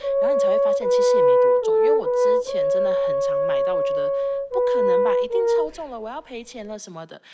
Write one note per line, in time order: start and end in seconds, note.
0.00 0.80 C#5
0.80 1.62 B4
1.62 2.02 A4
2.02 2.44 B4
2.45 4.51 C#5
4.51 5.30 B4
5.30 5.71 A#4